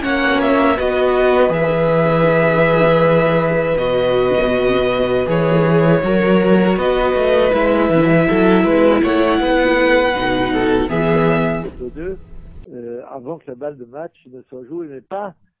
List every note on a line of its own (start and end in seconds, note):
0.00 0.78 A#3
0.00 0.75 C#4
0.00 0.77 C#5
0.00 0.40 F#5
0.41 0.78 E5
0.77 1.49 B3
0.77 1.49 F#4
0.77 6.02 B4
0.77 1.52 D#5
1.49 3.74 E3
1.49 3.74 G#4
1.49 3.77 E5
3.76 5.26 B2
3.76 5.26 F#4
3.76 5.27 D#5
5.26 6.02 E3
5.26 6.01 G#4
5.26 6.78 C#5
6.03 6.76 F#3
6.03 7.50 F#4
6.03 6.77 A#4
6.76 7.14 B3
6.76 8.27 B4
6.76 7.53 D#5
7.14 7.52 A3
7.50 7.89 G#3
7.50 10.12 E4
7.50 9.03 E5
7.89 8.27 E3
8.28 8.64 F#3
8.28 8.64 A4
8.64 9.01 G#3
8.64 9.01 B4
9.03 9.39 A3
9.03 9.40 C#5
9.03 10.89 F#5
9.39 10.14 B3
9.39 10.52 B4
10.15 10.88 B2
10.15 10.88 D#4
10.52 10.89 A4
10.88 11.63 E3
10.88 11.63 B3
10.88 11.64 G#4
10.88 11.64 E5